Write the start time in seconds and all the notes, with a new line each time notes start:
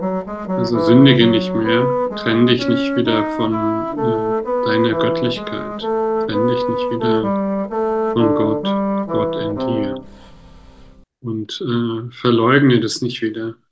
0.00 F#3
0.26 G#3
0.47 F#3
0.72 E3
1.19 F#3
1.63 B3
2.09 G#3
2.57 C#4
3.04 D#4
3.51 E4
3.96 A3
4.44 B3
4.89 E3
5.35 G#3
5.81 A3
6.31 B3
6.99 A3
7.21 G3
7.69 A3
8.16 D3
8.62 G3
9.06 E3
9.54 C3